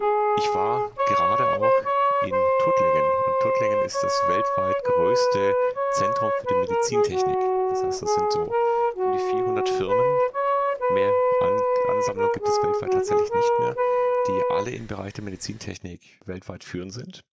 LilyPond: \new Staff \with { instrumentName = "saxophone" } { \time 4/4 \tempo 4 = 131 gis'2 cis''4. c''8 | cis''4 c''2.~ | c''8 cis''2 b'4.~ | b'8 cis''4. b'8 ais'8 gis'8 fis'8~ |
fis'4. gis'4 ais'4 fis'8~ | fis'4. b'4 cis''4 b'8~ | b'2~ b'8 ais'8 gis'4 | fis'8 gis'8 ais'4 b'2 | }